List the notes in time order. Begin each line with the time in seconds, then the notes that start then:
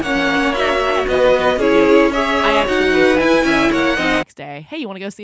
0.00 A#3 C#4 C#5 F#5
0.53 F#4 E5
1.07 B3 B4 D#5
1.56 C#4 E4 G#4 C#5
2.11 G#4 C#5 E5
2.64 D#4 F#4 F#5
2.93 B4
3.17 E4 G#5
3.43 C#4 E5
3.70 A#3 C#5 F#5
3.96 C4 D#4 D#5